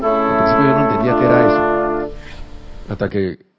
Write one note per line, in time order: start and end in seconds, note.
0.00 1.07 C#3
0.00 2.07 A3
0.00 1.03 E4
0.00 1.04 A4
1.06 2.11 D3
1.06 2.09 D4
1.06 2.09 F4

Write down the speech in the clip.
Al principio yo no entendía qué era eso. Hasta que